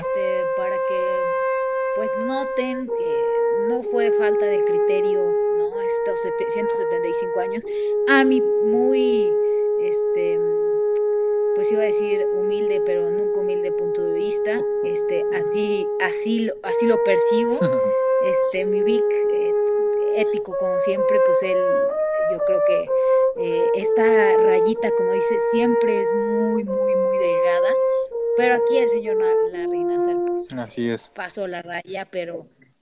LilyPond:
\new Staff \with { instrumentName = "horn" } { \time 4/4 \tempo 4 = 63 c''2. ais'4 | gis'2 ais'2 | gis'1~ | gis'1~ |
gis'4. ais'4 c''4 gis'8~ | gis'4. cis''8 c''8 cis''8 dis''8 d''8 | c''8 ais'8 a'4 ais'2 | c''4. ais'4 a'8 f'4 | }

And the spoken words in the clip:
Este, para que pues noten que no fue falta de criterio, ¿no? Estos 175 años. A mí muy, este, pues iba a decir humilde, pero nunca humilde punto de vista. Este, así, así, así lo percibo. Este, mi Vic, eh, ético como siempre, pues él, yo creo que eh, esta rayita, como dice, siempre es muy, muy, muy delgada. Pero aquí el señor Larry Nazar, pues, Así es. pasó la raya, pero